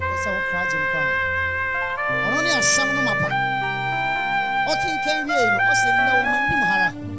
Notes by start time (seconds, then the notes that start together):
0.00 C5
1.97 D5
3.29 G5
5.27 F5
5.58 G5
6.23 G#5